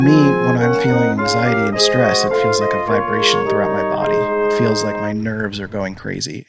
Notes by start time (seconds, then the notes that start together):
0.00 F3 C4 G#4 G#5
0.58 A#3 C#4 A#4 F#5
0.89 C4 D#4
1.16 C#4 F4 G#4 F5
1.44 G4 A#4
1.72 G#3 G#4 C5 D#5
2.02 F#4
2.29 A3 F4 F5
2.59 D#5
2.86 A#3 A#4 C#5
3.16 G#3
3.44 G3 D#4
3.97 G#4 C5
4.05 G#3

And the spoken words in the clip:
me when i'm feeling anxiety and stress it feels like a vibration throughout my body. It feels like my nerves are going crazy